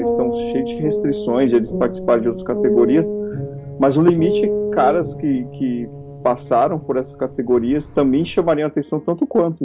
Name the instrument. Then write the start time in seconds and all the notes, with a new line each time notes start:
tuba
0.00 A#3
0.82 G#3
1.70 F#3
2.51 G#3
3.33 C#3
4.18 G#3
5.01 C#3